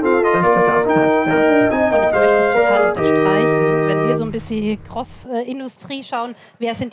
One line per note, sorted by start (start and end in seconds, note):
0.00 0.22 C4
0.00 0.43 F4
0.00 0.42 A4
0.00 0.23 F5
0.23 0.85 F4
0.23 0.43 D#5
0.43 0.85 A#3
0.43 1.27 A#4
0.43 0.85 D5
0.85 1.26 D#4
0.85 1.48 D#4
0.85 1.70 G5
1.28 1.70 A#4
1.28 2.54 D#5
1.48 1.69 D4
1.70 1.91 C4
1.70 2.12 D#4
1.70 1.91 G#5
1.91 2.12 A#3
1.91 2.12 G5
2.12 2.54 G#3
2.12 2.54 C5
2.12 2.95 F5
2.54 2.96 A#3
2.54 2.75 A#4
2.54 2.97 D5
2.75 2.96 G#4
2.95 4.23 D#3
2.95 4.22 G4
2.95 4.26 A#4
2.95 4.21 D#5